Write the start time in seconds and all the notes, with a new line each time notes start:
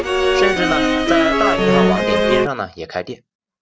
0.00 A#3 F#4 C#5 F#5
0.55 C4 D#4 D#5
1.04 C#4 E4 E5
1.28 G#4 C#5
1.56 F#3 A4 D#5
1.95 G#3 G#4 C5
2.23 F#4